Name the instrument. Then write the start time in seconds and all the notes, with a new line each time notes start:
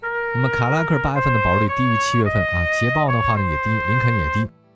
trumpet
0.02 A#4
1.14 C5
1.67 C#5
2.24 D#5
3.07 C#5
3.35 C5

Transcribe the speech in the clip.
那么卡拉克八月份的保值率低于七月份啊，捷豹的话呢也低，林肯也低。